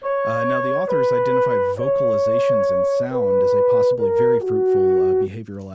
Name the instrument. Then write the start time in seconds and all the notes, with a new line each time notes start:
horn
0.02 C#5
0.88 B4
1.77 C#5
3.11 B4
3.99 A#4
4.40 F#4